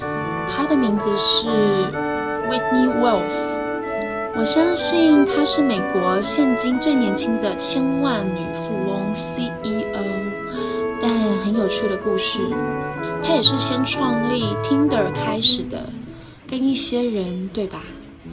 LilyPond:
<<
  \new Staff \with { instrumentName = "trumpet" } { \time 4/4 \tempo 4 = 125 d''2 cis''4 d''4 | fis''4 a''4 fis''2 | e''4 fis''4 g''4 fis''8 e''8 | d''4 e''4 fis''4 gis''4~ |
gis''1 | e''2 cis''2 | d''4 cis''4 b'2 | a'4 d''4 cis''4 b'4 | }
  \new Staff \with { instrumentName = "horn" } { \time 4/4 a'1 | d''4 e''4 d''2 | e''4 d''2 cis''4 | b'4 a'4 b'2~ |
b'1~ | b'2 a'2 | b'4 a'2 gis'4 | e'4 fis'8 gis'8 a'4. gis'16 fis'16 | }
  \new Staff \with { instrumentName = "trombone" } { \time 4/4 fis'2 e'4 fis'4 | a'1~ | a'2 d'8 e'8 fis'4~ | fis'4 e'4 dis'4 e'4~ |
e'1~ | e'1~ | e'2 fis'4 e'8 d'8 | cis'4 d'4 e'4 fis'8 d'8 | }
  \new Staff \with { instrumentName = "tuba" } { \time 4/4 d8 e8 fis8 g8 a4 d4 | d'4 cis'4 d'2 | cis'4 d'8 cis'8 b4 ais4 | b4 cis'4 dis'4 e'4 |
e1 | gis2 a2 | gis4 a4 d4 e4 | a,4 d4 a,4 d8 b,8 | }
>>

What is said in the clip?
她的名字是 Whitney Wolf。我相信她是美国现今最年轻的千万女富翁 CEO。但很有趣的故事，她也是先创立 Tinder 开始的。跟一些人，对吧？